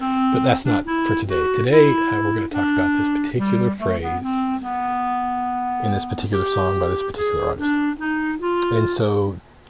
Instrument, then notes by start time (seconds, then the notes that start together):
clarinet
0.00 C4
0.63 D4
0.84 E4
1.27 F#4
1.68 E4
2.50 D4
3.35 G3
3.77 A3
4.00 B3
4.21 C4
4.61 B3
6.30 G4
7.14 G#4
7.56 D4
7.96 D#4
8.38 F4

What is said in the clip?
but that's not for today. Today, uh, we're going to talk about this particular phrase in this particular song by this particular artist. And so,